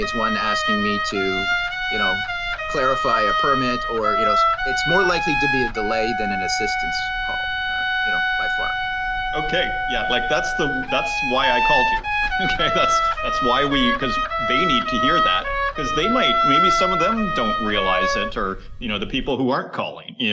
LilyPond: \new Staff \with { instrumentName = "oboe" } { \time 4/4 \tempo 4 = 105 dis''2 f''4 fis''4 | f''8 dis''2~ dis''8 e''4 | fis''4 gis''4 fis''2~ | fis''1~ |
fis''2. gis''4 | a''4 gis''8 fis''8 e''4 dis''4 | cis''8 dis''8 e''4 dis''4 cis''8 dis''8 | e''2 dis''4 cis''4 | }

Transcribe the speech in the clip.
It's one asking me to, you know, clarify a permit, or you know, it's more likely to be a delay than an assistance call. Uh, you know, by far. Okay, yeah, like that's the that's why I called you. okay, that's that's why we because they need to hear that because they might maybe some of them don't realize it, or you know, the people who aren't calling, you